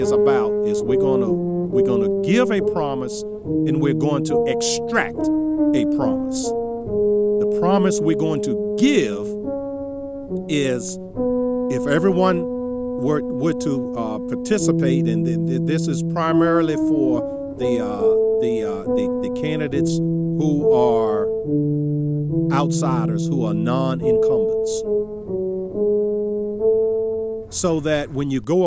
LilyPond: \new Staff \with { instrumentName = "tuba" } { \time 4/4 \tempo 4 = 70 gis4 g8 f8 g4 gis4 | dis4 ais4 dis'8 d'8 c'8 ais8 | gis2. cis'4 | fis4 b2.~ |
b4 e2 e'8 dis'8 | cis'8 b8 a4 b4 e4 | a4 d4 e2 | a4 gis8 fis8 gis4 a4 | }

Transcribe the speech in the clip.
is about is we're going to we're going to give a promise and we're going to extract a promise. The promise we're going to give is if everyone were were to uh, participate, and th- th- this is primarily for the uh, the, uh, the the candidates who are outsiders, who are non-incumbents, so that when you go